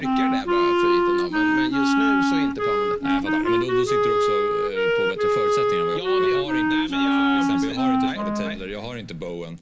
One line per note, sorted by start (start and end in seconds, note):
0.00 0.43 C4
0.45 1.29 F4
1.29 1.69 D#4
1.69 2.55 C#4
2.56 2.99 G#4
3.00 3.21 C#4
3.23 3.43 D#4
3.43 3.64 F4
3.65 3.85 F#4
3.85 4.71 G#4
4.72 5.15 A#4
5.15 6.01 G#4
6.01 6.44 F#4
6.44 6.87 D#4
6.87 7.72 C#4
7.72 8.12 C4
8.12 8.55 G#3